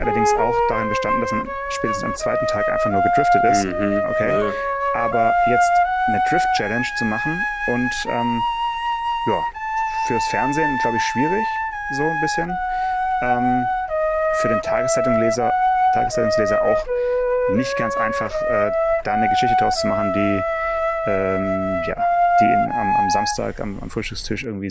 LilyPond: \new Staff \with { instrumentName = "flute" } { \time 4/4 \tempo 4 = 82 gis'8 ais'8 c''4 cis''4 dis''4 | f''4 dis''4 cis''4 f''4 | fis''4 gis''2 ais''4~ | ais''4 a''2. |
gis''4 fis''2 dis''4 | e''4 fis''4 dis''4 b'4 | cis''4 dis''8 e''8 fis''4 e''4~ | e''2 f''4 gis''4 | }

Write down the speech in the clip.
allerdings auch darin bestanden, dass man spätestens am zweiten Tag einfach nur gedriftet ist. Mhm, okay. Ja. Aber jetzt eine Drift-Challenge zu machen und ähm, ja, fürs Fernsehen, glaube ich, schwierig, so ein bisschen. Ähm, für den Tageszeitungsleser, Tageszeitungsleser auch nicht ganz einfach, äh, da eine Geschichte draus zu machen, die ähm, ja, die ihn am, am Samstag am, am Frühstückstisch irgendwie